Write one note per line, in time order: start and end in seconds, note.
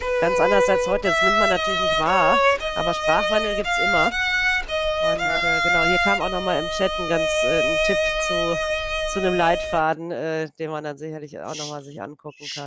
0.00 1.03 B4
1.04 1.54 E5
1.54 2.05 D#5
2.06 2.58 C#5
2.60 3.63 D#5
3.64 4.11 F5
4.11 4.62 F#5
4.68 5.18 D#5
5.18 6.20 F5
6.20 9.82 D#5